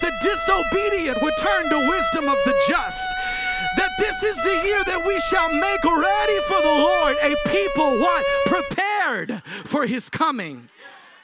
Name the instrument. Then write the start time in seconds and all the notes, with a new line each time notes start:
violin
0.00 E5
1.10 D#5
1.63 E5
2.20 C#5
2.74 F#5
4.37 E5
4.67 F#5
4.74 G5
4.91 E5
6.00 D5
7.62 C#5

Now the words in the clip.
the disobedient would turn to wisdom of the just. That this is the year that we shall make ready for the Lord a people what? Prepared for his coming.